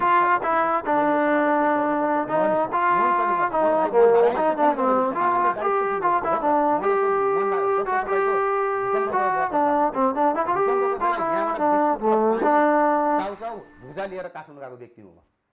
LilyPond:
\new Staff \with { instrumentName = "trombone" } { \time 4/4 \tempo 4 = 145 f'4 e'4 d'2~ | d'4. dis'4 f'4.~ | f'8 dis'4 ais4 dis'8 d'8 c'8~ | c'8 f'4 g'4 f'8 e'8 d'8~ |
d'8 g'2~ g'8 fis'8 g'8~ | g'2 fis'4 d'4 | c'8 d'8 e'16 f'16 g'4 f'8 e'4 | d'4 a4 d'2 | }